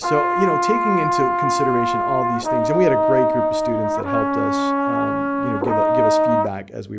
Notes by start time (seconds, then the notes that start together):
0.02 F4
2.44 D#4
4.03 C#4
5.69 D#4